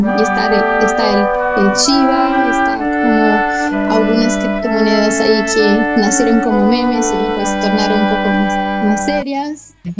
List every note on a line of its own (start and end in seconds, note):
0.00 0.46 G3
0.00 1.88 B3
0.00 1.38 G4
0.00 1.87 D5
0.47 0.94 A3
0.97 1.86 B3
1.38 1.83 F#4
1.83 2.78 C#4
1.83 2.29 E4
1.83 2.79 E4
1.83 2.77 G5
2.30 2.77 G4
2.77 3.70 D4
2.77 4.63 D4
2.77 3.71 A4
2.77 3.69 F#5
3.70 4.62 G3
3.70 4.62 B4
3.70 5.56 E5
4.62 5.54 A3
4.62 5.54 C#4
4.62 6.46 A4
5.54 9.22 D4
5.54 6.01 D4
5.54 7.37 F#5
6.02 6.48 C#4
6.48 6.92 B3
6.48 9.22 B4
6.92 7.38 A3
7.37 9.22 G3
7.37 9.21 G5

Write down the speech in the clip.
y está, está el el Chiva, está como algunas criptomonedas ahí que nacieron como memes y después tornaron un poco más, más serias.